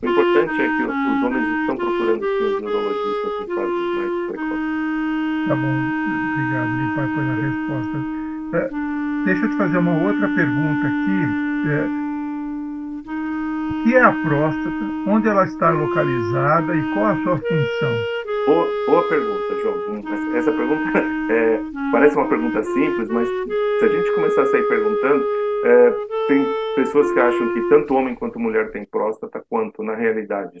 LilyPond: \new Staff \with { instrumentName = "clarinet" } { \time 4/4 \tempo 4 = 69 f'8 dis'8 cis'8 dis'8 f'8 g'8 gis'4 | f'4 dis'2.~ | dis'2 d'2~ | d'2. dis'4~ |
dis'2 f'4 dis'4 | ais'4 gis'2 dis'4~ | dis'4 cis'8 dis'8 f'8 fis'8 gis'4~ | gis'2 a'4 f'4 | }